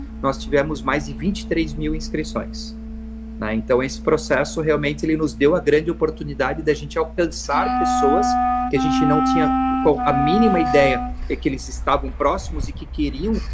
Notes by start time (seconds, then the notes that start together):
0.00 A3
7.52 B3
8.72 C4
9.94 B3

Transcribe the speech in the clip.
nós tivemos mais de 23 mil inscrições. Né? Então, esse processo realmente ele nos deu a grande oportunidade da gente alcançar pessoas que a gente não tinha a mínima ideia de que eles estavam próximos e que queriam